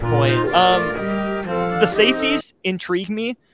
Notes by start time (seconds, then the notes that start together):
0.00 A#2 D4 F4 A#4
0.24 D#4 C5
0.46 A#3 F4 A#4 D5
0.70 A3
0.95 G3 G4 D#5
1.44 F3 C4 A4 F5
1.70 D4
1.92 C4 D#4 G4 D#5
2.17 A4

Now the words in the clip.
point. Um, the safeties intrigue me.